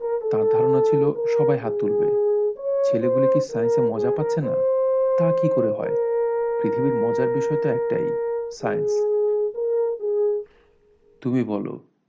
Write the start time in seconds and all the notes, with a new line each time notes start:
0.00 A#4
0.21 A4
1.14 A#4
1.62 G#4
2.55 C#5
3.00 C5
3.49 A#4
3.94 G#4
4.17 A#4
4.42 C5
5.80 A#4
8.60 G#4
9.54 A#4
9.99 G#4